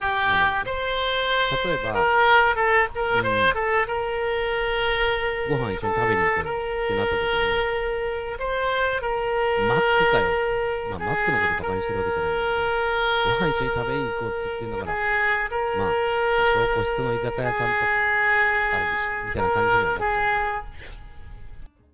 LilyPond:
\new Staff \with { instrumentName = "oboe" } { \time 4/4 \tempo 4 = 93 g'4 c''2 ais'4 | a'8 ais'8 c''8 a'8 ais'2~ | ais'4 a'4 ais'2~ | ais'4 c''4 ais'2~ |
ais'4 gis'4 ais'2~ | ais'2. gis'4 | ais'2. gis'4~ | gis'2 ais'4 gis'4 | }